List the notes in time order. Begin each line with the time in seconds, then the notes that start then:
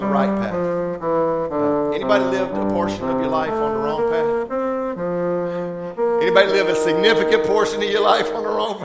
0.00 G3
0.49 F3
0.99 E3
1.49 D3
1.99 C3
2.50 G2
2.98 C3
3.45 A3
3.96 A#3
4.49 C4
4.95 F3
5.95 A#3
6.45 D#3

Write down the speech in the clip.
the right path. Uh, anybody lived a portion of your life on the wrong path? Anybody live a significant portion of your life on the wrong